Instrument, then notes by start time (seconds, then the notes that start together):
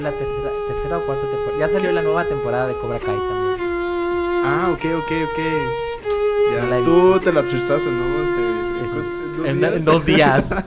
violin
0.00 G#4
3.03 F#4
3.58 F4
4.78 A#4
6.03 G#4
6.62 F#4
7.23 F4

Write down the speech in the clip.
la tercera, tercera o cuarta temporada. Ya salió la nueva temporada de Cobra Kai también. Ah, ok, ok, ok. Ya, No la he tú visto. te la chustaste, ¿no? Este, ¿cu- En- en dos días.